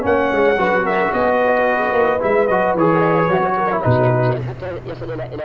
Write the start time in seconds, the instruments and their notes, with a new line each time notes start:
0.00 tuba A#3, trombone C#4, trumpet F#5
0.06 horn C#5
0.31 tuba G#3
0.56 tuba F#3, trombone F#4, horn B4
0.84 horn A#4, trumpet E5
1.12 tuba B3, horn B4, trumpet D#5
1.92 tuba A#3
2.19 tuba G#3, trombone E4, trumpet E5
2.47 tuba F#3, trombone F#4, trumpet D#5
2.74 tuba E3, trombone G#4, trumpet C#5
3.28 tuba F#3, trombone F#4
3.57 horn A#4
3.71 trombone E4
3.82 tuba B2, trombone D#4, horn F#4, trumpet B4